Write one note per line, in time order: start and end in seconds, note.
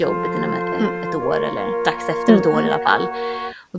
0.00 1.18 F3
0.00 2.36 F4
0.00 1.20 A4
0.00 1.18 C5
1.20 3.53 A#3
1.20 3.53 A#4
1.20 3.53 C#5
2.37 3.53 F#4